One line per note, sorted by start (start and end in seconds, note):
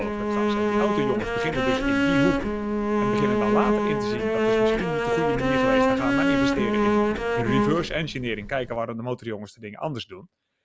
0.00 1.19 G#3
1.23 1.52 A#3
1.55 1.80 C4
1.80 2.40 C#4
2.42 4.19 G#3
4.19 4.78 A3
4.79 5.39 A#3
5.39 5.98 C4
5.98 6.56 C#4
6.56 7.16 G#3
7.16 7.45 A#3
7.45 7.74 G#3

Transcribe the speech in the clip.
over het gas. En die autojongens beginnen dus in die hoek en beginnen dan later in te zien dat is misschien niet de goede manier geweest. En gaan dan investeren in, in reverse engineering. Kijken waarom de motorjongens de dingen anders doen.